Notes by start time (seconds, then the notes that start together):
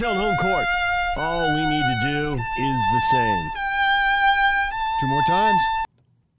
0.02 F5
1.17 F#5
2.38 A5
3.55 G5
4.71 A5